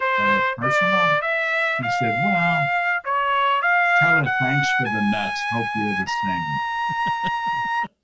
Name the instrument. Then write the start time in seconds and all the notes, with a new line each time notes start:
trumpet
0.00 C5
0.61 D5
1.21 E5
1.82 F5
3.04 C#5
3.62 F5
4.25 F#5
4.85 G#5
6.06 A#5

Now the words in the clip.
uh, personal? He said, Well, tell her thanks for the nuts. Hope you're the same.